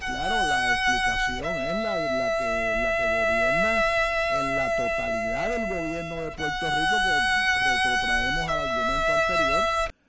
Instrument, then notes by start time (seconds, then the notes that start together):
violin
0.00 F#5
1.43 E5
6.37 F#5
8.47 E5